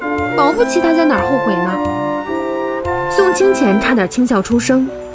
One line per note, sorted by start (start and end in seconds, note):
0.00 0.57 D4
0.00 0.28 F4
0.00 0.29 A4
0.00 0.57 F5
0.29 0.56 F4
0.29 0.56 A#4
0.56 1.14 C4
0.56 1.12 E4
0.56 1.69 C5
0.56 1.11 G5
1.11 2.25 F4
1.11 1.43 F4
1.11 1.68 A5
1.43 1.70 E4
1.69 2.27 D4
1.69 2.25 D5
1.69 2.82 A#5
2.25 2.83 E4
2.25 2.81 G4
2.25 3.69 C5
2.83 3.40 F4
2.83 3.39 A5
3.39 3.96 C4
3.39 3.96 E4
3.39 3.96 G5
3.70 3.96 A#4